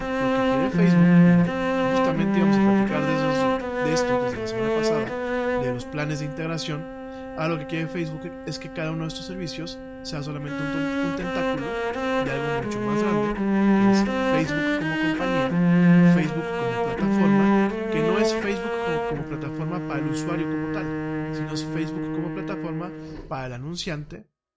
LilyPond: \new Staff \with { instrumentName = "cello" } { \time 4/4 \tempo 4 = 83 c'4 f4 c'4 g4 | c'4 b4 a4 b4 | c'1~ | c'2~ c'8 cis'4 c'8 |
ais8 c'8 ais8 gis4 g4 c'8 | d'8 dis'8 c'8 f4 ais4 g8~ | g8 a4 ais4 dis4.~ | dis1 | }